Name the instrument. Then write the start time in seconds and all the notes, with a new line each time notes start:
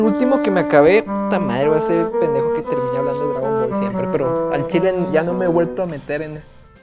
bassoon
0.00 D4
1.05 G3
1.60 A3
2.11 A#3
2.63 B3
3.41 A3
3.69 G3
3.92 F#3
4.19 E3
4.70 F#3
5.25 B2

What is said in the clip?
último que me acabé, puta madre, va a ser el pendejo que termina hablando de Dragon Ball siempre, pero al chile ya no me he vuelto a meter en...